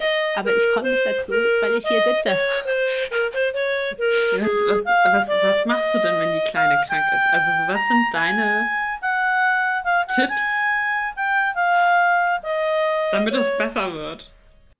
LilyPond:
\new Staff \with { instrumentName = "clarinet" } { \time 4/4 \tempo 4 = 140 dis''4 ais'4 c''4 ais'4~ | ais'16 dis''4 cis''4 c''4 ais'8 c''16~ | c''16 cis''4 ais'4 gis'4 f''8.~ | f''16 d''4 dis''2 f''8. |
g''2 ais''4 gis''4~ | gis''4 fis''2 f''8 fis''8 | gis''2 g''4 f''4~ | f''4 dis''2 cis''4 | }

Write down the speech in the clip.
Aber ich komme nicht dazu, weil ich hier sitze. Was, was, was, was machst du denn, wenn die Kleine krank ist? Also, was sind deine Tipps, damit es besser wird.